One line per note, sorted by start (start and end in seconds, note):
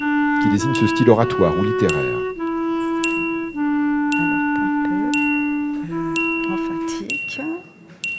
0.00 0.57 D4
0.57 1.16 E4
1.17 2.35 F#4
2.35 3.52 E4
3.52 5.87 D4
5.87 7.04 E4